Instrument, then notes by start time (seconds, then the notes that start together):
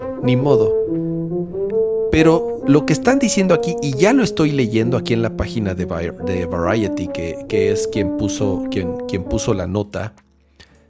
tuba
0.00 C4
0.23 B3
0.46 A3
0.86 E3
1.29 F3
1.52 G3
1.70 A3
2.16 A#3
2.61 C4
3.06 C#4
3.48 A#3
3.91 G#3
4.81 F3
5.78 F#3
6.19 B3
6.63 E4
6.83 D4
7.05 C#4
7.50 A3
7.94 D4
8.39 C4
8.81 B3
9.25 C#4